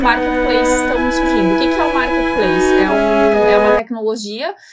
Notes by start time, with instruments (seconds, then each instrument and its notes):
0.00 cello B3, viola D#4, flute B4, trumpet F#5
0.92 cello E4, viola E4, trumpet G#5
2.39 cello D#4, viola F#4
2.86 cello C#4, viola G#4, flute E5
3.32 cello B3, flute D#5